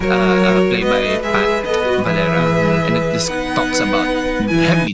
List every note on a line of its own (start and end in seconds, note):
0.00 0.81 F#3
0.00 1.21 F#4
0.00 0.80 A#4
0.00 0.81 C#5
0.81 1.01 B3
0.81 4.88 B4
0.81 1.22 D#5
1.04 1.23 A3
1.22 1.33 G#3
1.22 1.63 G#4
1.22 1.63 E5
1.33 1.43 G3
1.43 1.63 G#3
1.63 2.04 B3
1.63 1.85 A4
1.63 2.04 D#5
1.85 2.02 F#4
2.02 3.27 E3
2.02 3.24 G#4
2.02 3.27 E5
3.27 4.49 B3
3.27 4.49 D#4
3.27 4.47 F#5
4.47 4.88 E3
4.47 4.69 E4
4.47 4.87 G#5
4.70 4.88 D#4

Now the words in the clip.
a, a play by Pat Valera and it this talks about heavily